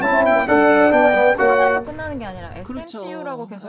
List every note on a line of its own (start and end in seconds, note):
0.00 0.45 C#4
0.00 0.47 E4
0.00 0.47 E5
0.00 0.24 A5
0.25 0.48 G5
0.47 0.92 D4
0.47 0.89 A4
0.47 1.38 D5
0.47 0.92 F#5
0.89 1.37 B3
0.89 1.12 D4
0.89 1.37 G5
1.12 1.34 B3
1.38 1.84 A#3
1.38 1.83 F#4
1.38 1.84 C#5
1.38 1.83 F#5